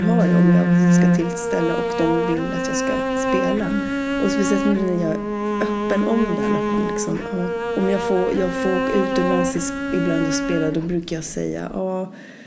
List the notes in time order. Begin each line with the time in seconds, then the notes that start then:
0.00 F3
1.19 A#3
2.37 C4
3.59 C#4
4.75 G#3
7.20 A#3
8.35 C4
9.57 C#4